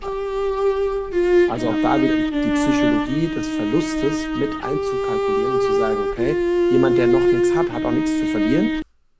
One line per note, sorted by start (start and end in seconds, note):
0.02 1.12 G4
1.12 1.50 F4
1.57 2.32 D#4
2.32 3.07 D4
3.07 4.61 D#4
4.62 6.16 G4
6.16 7.70 F4
7.71 8.82 D#4